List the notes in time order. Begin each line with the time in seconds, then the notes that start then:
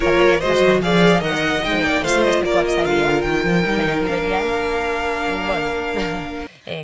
0.00 A#3 F4 A#4 C#5
0.39 G#3 F#4 C5 D#5
0.60 F#3
0.80 F3 G#4 D5 F5
1.20 D#3 A#4 D#5 F#5
1.63 G#3 D#4 G5
1.83 A#3 D5
2.01 A3 F4 C5 F5
2.22 D#5
2.43 A#3 A#4 D5
2.65 D#5
2.84 D3 F5
3.21 D#3 G5
3.44 F3
3.63 G3 D#4
3.85 D#3
4.06 A#3 D4 F5